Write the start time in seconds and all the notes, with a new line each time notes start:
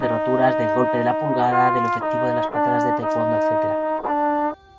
0.00 D#4
1.50 F4
2.01 D#4
2.52 D4
3.02 D#4
4.07 D4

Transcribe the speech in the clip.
de roturas, del golpe de la pulgada, del efectivo de las patadas de taekwondo, etc.